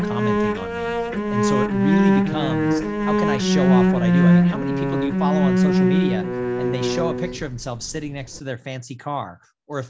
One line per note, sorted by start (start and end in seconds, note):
0.00 0.56 G#3
0.56 1.12 A#3
1.14 1.69 G#3
1.69 2.25 G3
2.25 2.81 D#3
2.82 3.39 G#3
3.39 3.94 F#3
3.94 4.51 F3
4.53 5.09 C#3
5.09 6.22 F#3
6.22 7.35 B2